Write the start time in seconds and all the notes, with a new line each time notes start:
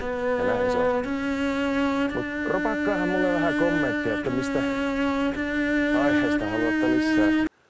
0.00 B3
1.04 C#4
2.09 D4
4.26 C#4
5.35 D4
6.39 D#4